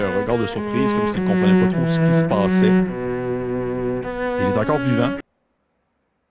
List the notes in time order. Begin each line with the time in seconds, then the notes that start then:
0.00 B3
0.30 A#3
0.56 G#3
1.16 F#3
1.72 E3
2.30 F#3
2.88 B2
4.03 B3
4.60 C#4